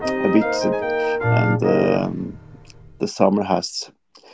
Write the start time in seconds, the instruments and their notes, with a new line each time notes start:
0.00 tuba C4, trombone D#4, horn G4, trumpet D#5
0.40 tuba A#3, horn C5, trumpet F5
0.60 tuba G#3, trumpet G5
0.71 trumpet G#5
0.80 tuba A#3, horn A#4, trumpet G5
1.20 tuba A#2, trombone D4, trumpet F5
1.39 horn G#4
1.59 tuba D#3, trombone A#3, horn G4, trumpet D#5